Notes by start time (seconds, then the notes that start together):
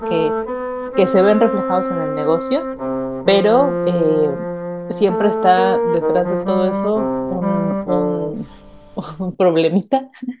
0.00 A3
0.45 B3
0.91 C4
2.77 C3
3.24 F3
5.07 A3
5.54 A#3
5.99 D#3
6.22 F3
6.44 G3
6.93 C3
7.40 G3
7.85 D3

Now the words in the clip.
que, que se ven reflejados en el negocio, pero eh, siempre está detrás de todo eso un, un, problemita